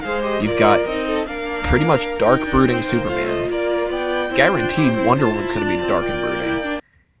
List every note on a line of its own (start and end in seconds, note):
0.00 0.43 G#3
0.00 0.22 G#4
0.00 0.43 C5
0.00 0.21 F5
0.22 0.43 G4
0.22 0.44 D#5
0.43 0.85 A#3
0.43 0.87 F4
0.43 1.06 A#4
0.43 0.85 D5
0.85 1.27 C4
0.85 1.25 D#4
0.85 1.26 D#5
1.06 1.27 A4
1.25 2.21 A#3
1.25 2.20 D4
1.25 2.64 A#4
1.25 2.20 F5
2.21 2.42 D#4
2.21 3.06 D#4
2.21 3.06 G5
2.44 2.65 D4
2.65 2.85 C4
2.65 3.49 C5
2.85 3.06 A#3
3.06 3.48 A3
3.06 4.29 F4
3.06 3.27 F5
3.27 3.48 D#5
3.49 3.90 A#3
3.49 3.89 A#4
3.49 3.91 D5
3.89 4.30 B3
3.89 4.31 D5
3.89 5.17 G5
4.29 4.51 C4
4.29 4.50 E4
4.29 5.57 C5
4.53 4.74 D4
4.53 4.74 F4
4.74 4.93 E4
4.74 4.94 G4
4.93 5.14 C4
4.93 5.15 E4
5.16 6.42 F4
5.16 5.34 F4
5.16 6.00 A5
5.34 5.55 E4
5.55 5.76 D4
5.55 6.80 D5
5.81 5.98 C4
5.98 6.80 A#3
5.98 6.80 G5
6.42 6.62 E4
6.62 6.80 D4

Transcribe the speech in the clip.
you've got pretty much dark brooding Superman. Guaranteed, Wonder Woman's going to be dark and brooding.